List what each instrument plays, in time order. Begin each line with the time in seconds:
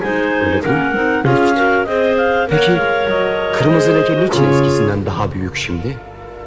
0.00 double bass G#3, clarinet D#4 C5 G#5
0.62 double bass A#3, clarinet C#4 A#4 F#5
0.94 double bass C4, clarinet D#4
1.23 double bass C#4, clarinet F4 G#4 F5
1.55 clarinet F#4 A#4
1.84 double bass C4, clarinet G#4 C5 D#5
2.17 clarinet F5
2.46 double bass A#3, clarinet A#4 C#5 F#5
2.76 double bass G#3, clarinet F5
3.07 double bass F#3, clarinet D#5
3.67 double bass G#3, clarinet G#4 C5
4.14 clarinet F#4
4.29 double bass C#3, clarinet F4 G#4 C#5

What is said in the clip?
Öyle değil mi? Belki de. Peki kırmızı leke niçin eskisinden daha büyük şimdi?